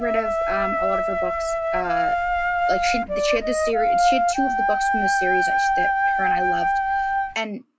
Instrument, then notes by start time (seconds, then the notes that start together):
flute
0.00 E5
1.82 F5
3.08 D5
3.40 D#5
3.71 F5
4.32 G5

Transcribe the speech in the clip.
rid of um, a lot of her books, uh, like she she had the series, she had two of the books from the series that, that her and I loved, and